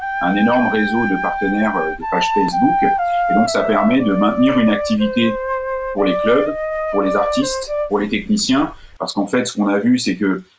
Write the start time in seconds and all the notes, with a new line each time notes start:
0.00 G5
2.01 A5
2.51 G5
2.98 F5
3.47 E5
3.98 D5
4.99 C5
5.97 D5
6.45 D#5
6.93 D5
7.41 C5
7.67 D5